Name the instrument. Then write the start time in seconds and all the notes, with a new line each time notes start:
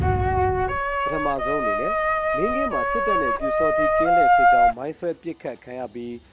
flute
0.00 F#4
0.67 C#5
1.37 D#5
2.70 C#5
3.39 D#5
4.04 F5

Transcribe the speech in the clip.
ပထမဆုံးအနေနဲ့မင်းကင်းမှာစစ်တပ်နဲ့ပြူစောတိကင်းလက်စစ်ကြောင်းမိုင်းဆွဲပစ်ခတ်ခံရပြီး